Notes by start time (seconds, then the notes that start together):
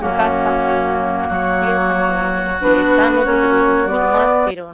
0.00 F#2 A#3 C#4 F#4
1.28 F#3 F#4 C#5
2.60 B3 D4 B4
3.22 A#3 C#4 C#5
3.87 B3 D5